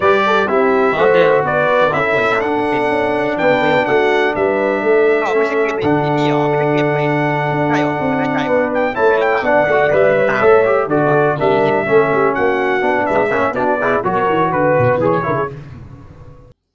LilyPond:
<<
  \new Staff \with { instrumentName = "trumpet" } { \time 4/4 \tempo 4 = 124 d''4 e''2 d''4 | e''4 fis''2 g''4 | fis''4 e''2. | fis''1~ |
fis''2 g''8 a''8 g''8 fis''8~ | fis''8 e''2 d''4 e''8~ | e''4. fis''4. e''4 | d''4 cis''4 b'4 cis''4 | }
  \new Staff \with { instrumentName = "horn" } { \time 4/4 b'8 a'8 g'4 c''4 b'4 | a'2. b'4 | fis'4 b'4 a'2~ | a'1~ |
a'4. b'4 cis''4 d''8~ | d''4 cis''16 b'16 cis''4 a'4 ais'8~ | ais'8 a'8 g'8 fis'4. b'8 cis''8 | fis'8 gis'8 ais'4 b'4. ais'16 gis'16 | }
  \new Staff \with { instrumentName = "trombone" } { \time 4/4 g'4 e'4 fis'2 | e'4 d'2.~ | d'2. cis'4 | d'1~ |
d'2~ d'8 e'4 d'8 | fis'8 b'4 a'8 g'8 fis'4 d'8~ | d'8 cis'2 d'4 cis'8 | d'8 e'8 fis'2 gis'8 e'8 | }
  \new Staff \with { instrumentName = "tuba" } { \time 4/4 g4 c'4 a4 b4 | cis'4 d'4 cis'4 b4 | a4 g4 a2 | d2.~ d8 d'8~ |
d'8 c'4 b4 a4 b8 | a8 g4 a4 d4 g8~ | g8 a4 ais4 b8 gis8 ais8 | b4 fis8 e8 d8 b,8 e8 cis8 | }
>>